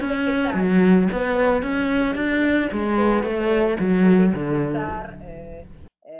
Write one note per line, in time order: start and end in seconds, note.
0.00 0.54 C#4
0.54 1.08 F#3
1.12 1.62 B3
1.62 2.15 C#4
2.15 2.69 D4
2.71 3.23 G#3
3.23 3.77 A3
3.79 4.33 F#3
4.34 4.88 D3